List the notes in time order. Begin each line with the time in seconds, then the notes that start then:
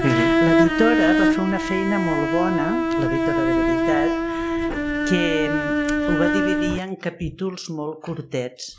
0.00 E4
0.67 D#4
1.33 E4
4.73 D4